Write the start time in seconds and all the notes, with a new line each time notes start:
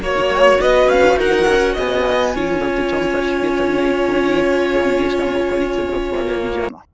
0.00 A#3 F#4 C#5
0.60 B3 B4 D#5
0.86 C#4 F5
1.16 D#4 A#4 F#5
1.47 C#4
1.73 B3 D#5 G#5
2.34 C#4 F4 C#5
6.15 A#3